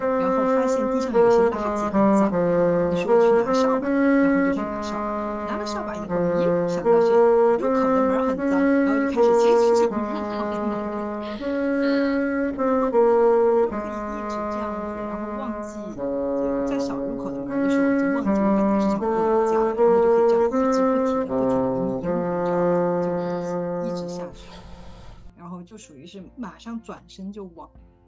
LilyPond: \new Staff \with { instrumentName = "bassoon" } { \time 4/4 \tempo 4 = 79 c'4. ais8 gis8 g8 f4 | ais8 c'8 cis'4 gis2 | f4 ais4 c'4 cis'4 | ais4 gis2 cis'4~ |
cis'8 c'8 ais4 gis2~ | gis4 cis2 cis'4 | g4 a4 ais4 c'4 | c4 f2. | }